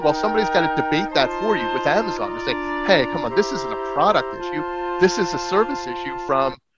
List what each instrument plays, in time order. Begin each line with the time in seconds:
0.00 bassoon D#4, clarinet D#4, oboe A#4, flute G5
1.10 clarinet F4, oboe C5, flute A5
2.20 oboe D5, flute A#5
2.46 bassoon D4
3.27 bassoon E4, clarinet G4, oboe C5
4.37 clarinet F4, bassoon F4, flute A5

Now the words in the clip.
Well, somebody's got to debate that for you with Amazon to say, hey, come on, this isn't a product issue. This is a service issue from,